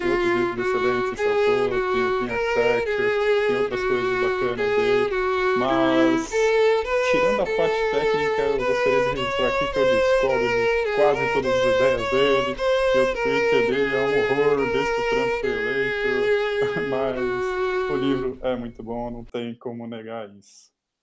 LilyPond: \new Staff \with { instrumentName = "violin" } { \time 4/4 \tempo 4 = 105 f'4 fis'4 gis'4 fis'4 | ais'4 gis'4. fis'4. | gis'4 fis'4 e'4 a'4 | b'4 a'2 b'4 |
cis''4 c''4 ais'4 gis'8 ais'8 | c''4 cis''4 c''4 ais'4 | gis'4. ais'4. gis'4~ | gis'2 fis'2 | }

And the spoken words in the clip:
tem outros livros excelentes esse autor, tem o Clean Architecture, tem outras coisas bacanas dele, mas tirando a parte técnica, eu gostaria de registrar aqui que eu discordo de quase todas as ideias dele, e o Twitter dele é um horror desde que o Trump foi eleito, mas o livro é muito bom, não tem como negar isso.